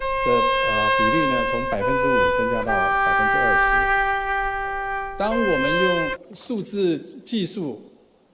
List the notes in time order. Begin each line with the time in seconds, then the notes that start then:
0.00 C5
1.79 B4
2.66 G4
5.30 C5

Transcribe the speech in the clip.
的呃比率呢，从百分之五增加到百分之二十。当我们用数字技术